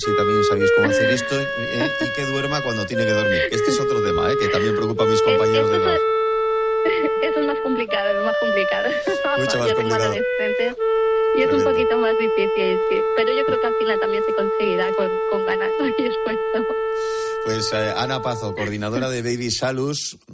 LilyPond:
\new Staff \with { instrumentName = "clarinet" } { \time 4/4 \tempo 4 = 103 gis'4 ais'8 c''8 cis''2~ | cis''4 c''4 gis'2~ | gis'8 a'2.~ a'8~ | a'4. d''2 cis''8~ |
cis''8 a'4 b'4 a'4.~ | a'1~ | a'1~ | a'1 | }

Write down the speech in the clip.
si también sabéis cómo hacer esto, eh, y que duerma cuando tiene que dormir. Este es otro tema, eh, que también preocupa a mis compañeros de trabajo. eso es más complicado, es más complicado. Mucho más yo tengo adolescentes y es Tremendo. un poquito más difícil, sí. Pero yo creo que al final también se conseguirá con, con ganas y esfuerzo. Pues eh, Ana Pazo, coordinadora de Baby Salus,